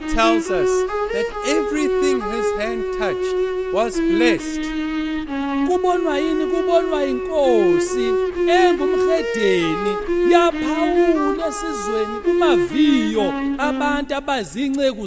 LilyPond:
\new Staff \with { instrumentName = "viola" } { \time 4/4 \tempo 4 = 137 dis'8 e'8 fis'4 gis'8 ais'8 gis'4 | fis'4 gis'4 fis'2~ | fis'4 e'4 dis'2 | cis'4 fis'2.~ |
fis'4 f'4 fis'4 f'4 | fis'4 ais'4 gis'4 f'4 | dis'4 f'8 g'8 gis'2 | f'4 dis'4 cis'4 c'4 | }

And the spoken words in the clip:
tells us that everything his hand touched was blessed. Kubonwa yini kubonwa inkosi engumhedeni yaphawula esizweni kumaviyo abantu abazinceku